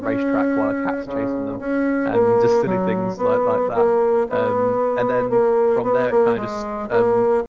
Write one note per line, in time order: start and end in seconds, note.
0.00 1.05 C#4
1.05 1.59 C#3
1.59 2.12 C#4
2.12 2.65 A#3
2.65 3.17 F#3
3.17 3.70 B3
3.74 4.27 A#3
4.29 5.29 B3
5.29 5.82 A#3
5.82 6.09 B3
6.10 6.35 A#3
6.35 6.89 G#3
6.90 7.43 A#3